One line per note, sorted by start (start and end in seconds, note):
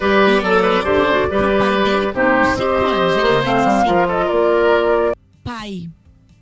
0.00 0.42 G3
0.00 0.43 G4
0.00 0.42 B4
0.00 2.13 D5
0.42 0.84 F#3
0.42 0.62 A4
0.42 0.84 A4
0.62 0.83 B4
0.84 1.27 D3
0.84 1.05 G4
0.84 1.27 C5
1.10 1.30 F#4
1.30 2.13 G3
1.30 2.14 G4
1.30 2.14 B4
2.13 2.54 C3
2.13 2.57 D#4
2.13 2.57 G4
2.13 2.57 C5
2.54 3.18 C4
2.54 3.42 G4
2.54 3.85 C5
2.54 3.43 D#5
3.21 3.43 A#3
3.42 3.64 A3
3.42 3.85 C4
3.42 4.08 F5
3.64 3.85 G3
3.85 4.29 F3
3.85 5.13 F4
3.85 4.07 A#4
4.08 4.25 A4
4.08 4.28 D#5
4.25 5.13 A#3
4.25 5.11 A#4
4.25 5.13 D5